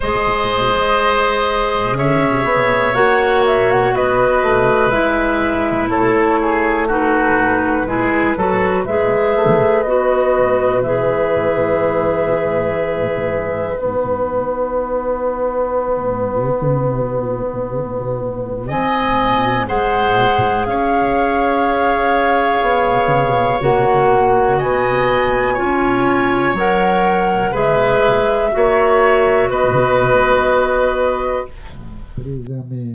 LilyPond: <<
  \new Staff \with { instrumentName = "flute" } { \time 4/4 \tempo 4 = 61 dis''2 e''4 fis''8 e''16 fis''16 | dis''4 e''4 cis''4 b'4~ | b'4 e''4 dis''4 e''4~ | e''2 fis''2~ |
fis''2. gis''4 | fis''4 f''2. | fis''4 gis''2 fis''4 | e''2 dis''2 | }
  \new Staff \with { instrumentName = "oboe" } { \time 4/4 c''2 cis''2 | b'2 a'8 gis'8 fis'4 | gis'8 a'8 b'2.~ | b'1~ |
b'2. dis''4 | c''4 cis''2.~ | cis''4 dis''4 cis''2 | b'4 cis''4 b'2 | }
  \new Staff \with { instrumentName = "clarinet" } { \time 4/4 gis'2. fis'4~ | fis'4 e'2 dis'4 | e'8 fis'8 gis'4 fis'4 gis'4~ | gis'2 dis'2~ |
dis'1 | gis'1 | fis'2 f'4 ais'4 | gis'4 fis'2. | }
  \new Staff \with { instrumentName = "bassoon" } { \time 4/4 gis2 cis'8 b8 ais4 | b8 a8 gis4 a2 | gis8 fis8 gis8 a8 b4 e4~ | e2 b2~ |
b2. c'4 | gis4 cis'2 b4 | ais4 b4 cis'4 fis4 | gis4 ais4 b2 | }
>>